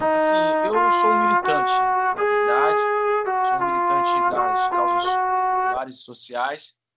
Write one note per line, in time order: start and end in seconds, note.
0.00 0.72 D#4
0.73 1.43 F4
1.43 2.16 F#4
2.17 3.25 G#4
3.25 3.60 F#4
3.60 4.32 F4
4.35 4.71 F#4
4.71 5.04 F4
5.04 5.76 F#4